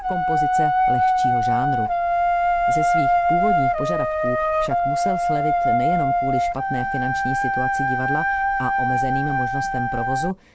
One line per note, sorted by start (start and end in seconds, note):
0.00 1.87 F#5
1.87 3.73 F5
3.73 4.67 D#5
4.67 6.55 F5
6.57 10.31 G5